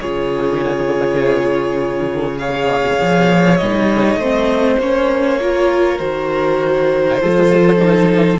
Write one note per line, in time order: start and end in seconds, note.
0.00 3.00 C#3
0.00 2.39 F4
0.00 2.40 G#4
0.00 2.38 C#5
2.38 3.58 G#4
2.38 4.19 C#5
2.38 3.56 F5
3.00 3.60 F3
3.56 4.16 G3
3.56 4.21 D#4
3.56 4.76 D#5
4.16 4.75 A3
4.16 4.81 C4
4.16 5.39 C5
4.79 5.99 A#3
4.79 5.39 C#4
4.79 5.98 C#5
5.39 5.98 F4
5.39 7.21 A#4
5.98 7.19 D#3
5.98 7.18 F#4
5.98 8.38 C5
7.21 8.38 F3
7.21 7.77 F4
7.21 8.38 A4
7.77 8.37 D#4